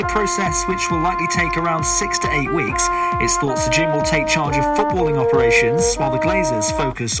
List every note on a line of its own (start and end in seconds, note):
0.01 2.45 F4
2.45 2.70 G4
2.71 3.46 F4
3.47 4.46 D#4
4.49 4.97 D4
4.97 5.95 A#3
5.95 6.93 D#4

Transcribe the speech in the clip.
a process which will likely take around six to eight weeks. It's thought Sir Jim will take charge of footballing operations while the Glazers focus